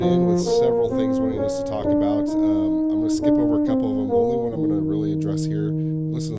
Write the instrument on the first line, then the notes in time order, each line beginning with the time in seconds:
tuba
0.00 F3
0.45 A#3
0.90 C4
1.36 C#4
1.83 D4
2.27 D#4
3.21 D4
3.66 C4
4.08 A#3
4.52 D#3